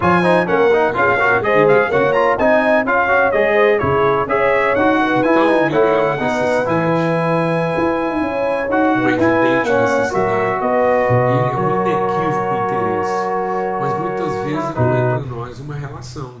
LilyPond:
<<
  \new Staff \with { instrumentName = "trumpet" } { \time 4/4 \tempo 4 = 126 gis''4 fis''4 f''4 dis''8 f''8 | fis''8 ais''8 gis''4 f''4 dis''4 | cis''4 e''4 fis''4 gis''4 | fis''2 gis''2~ |
gis''2~ gis''16 fis''4 gis''8.~ | gis''16 fis''4 e''4 dis''4.~ dis''16~ | dis''16 cis''2.~ cis''8.~ | cis''2. b'4 | }
  \new Staff \with { instrumentName = "horn" } { \time 4/4 cis''8 c''8 ais'4 gis'8 ais'8 c''4 | cis''4 dis''4 cis''4. c''8 | gis'4 cis''4. b'4. | cis''4 b'2.~ |
b'4~ b'16 cis''4. b'4~ b'16~ | b'16 cis''4 ais'4 b'4.~ b'16~ | b'16 ais'2.~ ais'8.~ | ais'2. fis'4 | }
  \new Staff \with { instrumentName = "trombone" } { \time 4/4 f'8 dis'8 cis'8 dis'8 f'8 fis'8 gis'4 | fis'8 f'8 dis'4 f'8 fis'8 gis'4 | e'4 gis'4 fis'4 e'8 dis'8 | e'4 dis'4 e'2~ |
e'2~ e'16 fis'4 e'8.~ | e'16 cis'4 fis'2~ fis'8.~ | fis'1~ | fis'2~ fis'8 e'8 dis'4 | }
  \new Staff \with { instrumentName = "tuba" } { \time 4/4 f4 ais4 cis'4 gis4 | ais4 c'4 cis'4 gis4 | cis4 cis'4 dis'4 e'4 | a4 b4 e2~ |
e16 e'8. dis'16 cis'4 dis'4 e'8.~ | e'16 ais4 fis4 b4 b,8.~ | b,16 fis2.~ fis8.~ | fis2. b,4 | }
>>